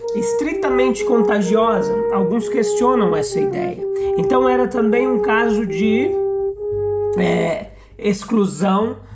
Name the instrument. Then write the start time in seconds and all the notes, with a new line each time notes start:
horn
0.00 A#4
0.50 G4
0.95 G#4
1.42 A#4
2.37 G#4
3.30 G4
3.50 F4
3.78 G4
4.70 G#4
5.65 G4
6.56 G#4